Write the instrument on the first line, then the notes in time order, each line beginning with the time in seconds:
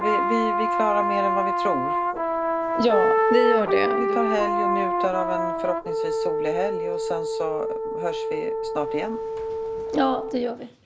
trombone
0.00 F4
2.15 E4
2.89 A4
3.67 G4
4.38 F4
5.11 E4
5.84 A4